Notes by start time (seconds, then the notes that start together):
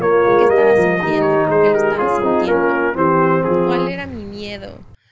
0.00 A#3 F4 C#5
0.25 G#3
0.49 G3 A#4 D#5
0.77 F3
0.99 D#3 D#4 G4
1.21 C#5
1.48 G#3 G#4 C5
1.72 G4 A#4
1.96 C#4 F4 G#4
2.22 C4 D#4
2.46 A#3 C#4 A#4
2.93 E3 C4 G4 C5
3.43 F3 F4 G#4